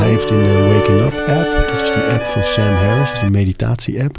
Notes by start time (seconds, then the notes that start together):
0.00 D3 F#4 A4 D5
1.10 D4 A4 D5 F#5
1.65 C#4
2.19 B3 B4 G#5